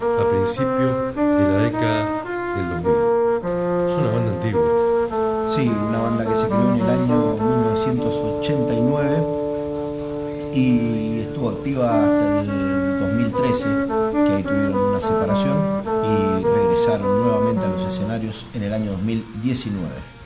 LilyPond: \new Staff \with { instrumentName = "bassoon" } { \time 4/4 \tempo 4 = 106 ais4 c'4 d'4 dis'4 | f'4 ais4 f2 | ais4 a4 gis4 a8 g8 | fis8 d8 a4 d2~ |
d1~ | d4 d'4 cis'4. b8 | cis'8 a8 d'8 cis'8 b8 a8 g4 | a4 ais4 b4 fis4 | }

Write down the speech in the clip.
a principio de la década del 2000. Es una banda antigua. Sí, una banda que se creó en el año 1989 y estuvo activa hasta el 2013, que ahí tuvieron una separación y regresaron nuevamente a los escenarios en el año 2019.